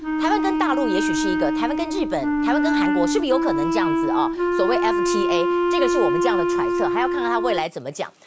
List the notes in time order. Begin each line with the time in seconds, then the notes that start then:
0.00 D#4
2.18 D4
3.27 E4
4.35 F4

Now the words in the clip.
台湾跟大陆也许是一个，台湾跟日本，台湾跟韩国是不是有可能这样子啊？所谓 FTA，这个是我们这样的揣测，还要看看它未来怎么讲。